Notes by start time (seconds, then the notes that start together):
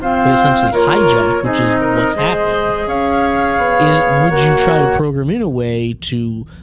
0.00 C4 F4 C5 F5
0.71 A#3 F4 A#4 C#5
1.42 C4 D#4 G#4 D#5
1.80 A#4
2.15 G#3 G#4 C5
2.86 C#4 C#5 F5
3.57 B3
4.29 A#3 F#4 F#5